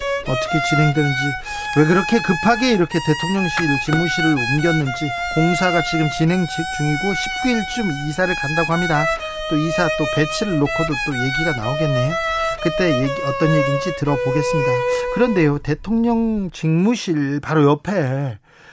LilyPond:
\new Staff \with { instrumentName = "violin" } { \time 4/4 \tempo 4 = 124 cis''8 dis''8 f''4 fis''4 gis''4~ | gis''2 ais''4 gis''4 | fis''4 gis''8 fis''8 f''2~ | f''4 fis''2.~ |
fis''4 gis''4 fis''8 e''8 dis''4~ | dis''2 e''8 gis''8 fis''4 | dis''4 e''4 dis''4 cis''4~ | cis''4 b'2. | }